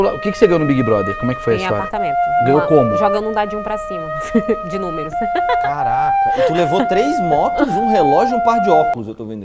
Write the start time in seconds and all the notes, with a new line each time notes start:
0.01 D#5
1.93 F5
2.55 D5
3.19 D#5
5.10 F5
5.76 G5
6.37 F5
7.67 G5
8.30 F5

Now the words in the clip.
lá- O que, que você ganhou no Big Brother? Como é que foi a ganhei história? apartamento. Ganhou Uma- como? Jogando um dadinho pra cima, de números. Caraca. E tu levou três motos, um relógio e um par de óculos, eu tô vendo